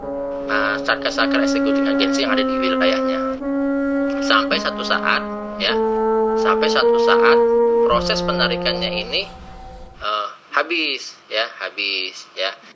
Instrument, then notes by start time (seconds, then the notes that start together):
bassoon
0.00 C#3
1.14 C#4
2.24 C4
3.39 C#4
4.51 G#3
5.67 A3
6.79 A#3
7.91 F3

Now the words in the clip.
uh, satker-satker executing agency yang ada di wilayahnya. Sampai satu saat, ya, sampai satu saat proses penarikannya ini uh, habis ya habis ya.